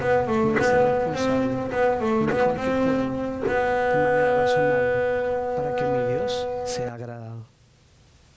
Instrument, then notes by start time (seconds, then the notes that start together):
double bass
0.00 B3
0.27 A3
0.59 B3
1.13 C4
1.72 B3
2.00 A3
2.30 B3
2.56 C4
3.47 B3